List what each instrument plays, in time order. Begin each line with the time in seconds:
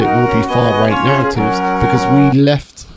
0.00 bassoon D#4, trombone F#4, violin A#4, flute F#5
0.26 bassoon C#4
0.47 bassoon B3, violin D#5, flute G#5
0.89 bassoon C#4, trombone F4, violin C#5
1.22 violin G#4
1.34 bassoon F#3, trombone C#4, violin A#4, flute F#5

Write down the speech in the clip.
it will be far right narratives because we left